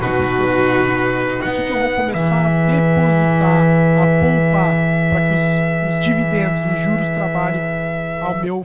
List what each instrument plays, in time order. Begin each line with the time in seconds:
0.00 double bass B2, viola D#4, violin F#4, trumpet B4
1.41 double bass B3, violin B4, trumpet F#5
2.12 double bass E3, viola G#4, trumpet E5